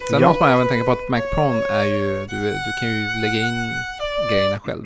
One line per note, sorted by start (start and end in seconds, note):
0.00 1.13 B4
1.14 2.28 C#5
2.28 3.99 F#5
3.99 4.56 D5